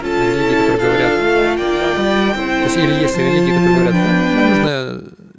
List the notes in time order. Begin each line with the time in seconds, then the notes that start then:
0.00 C#4 F4 A4 A5
0.38 E4
0.78 D4 F4 F5
1.19 A3
1.56 A#3 D5 G5
1.96 G3
2.34 C4 E4 C5
3.13 F3 F4 A5
3.90 D4 B4 G5
4.31 G3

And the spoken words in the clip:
религии, которые говорят... То есть, или есть религии, которые говорят, ну, не нужно